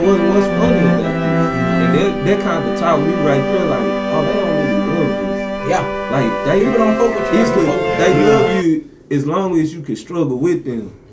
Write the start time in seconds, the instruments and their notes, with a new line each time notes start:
0.00 cello G3, viola B3, violin G4 D5
0.49 cello F3
1.00 cello E3, viola C4, violin E5
1.52 cello F3
2.03 cello G3, viola B3, violin D5
5.58 viola G4, violin B4
6.61 cello C4, violin C5 E5
7.14 cello B3
7.63 cello A3, viola A4, violin F5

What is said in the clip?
What what's funny about this? Yeah. And that that kind of taught me right there, like, oh, they don't really love us. Yeah. Like they People don't fuck with you like it's you the- fuck with they them. love you as long as you can struggle with them.